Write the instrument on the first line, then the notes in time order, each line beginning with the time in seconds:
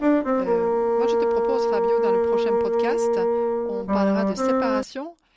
bassoon
0.00 D4
0.24 C4
0.45 A#3
3.87 G3
4.36 C4